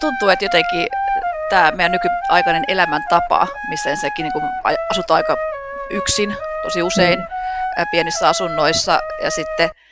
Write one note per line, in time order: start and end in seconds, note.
0.00 0.43 G5
0.44 0.88 F5
0.90 1.22 G5
1.22 1.32 F5
1.32 1.76 D#5
1.78 2.21 F5
2.21 2.64 G5
2.64 3.06 G#5
3.06 3.28 F5
3.32 3.53 C#5
3.53 4.18 G#5
4.18 4.62 F#5
4.63 5.07 E5
5.09 5.51 D#5
5.51 6.39 C#5
6.39 6.83 D#5
6.83 7.27 E5
7.29 7.73 F#5
7.73 8.15 G#5
8.15 8.81 E5
8.83 9.72 D#5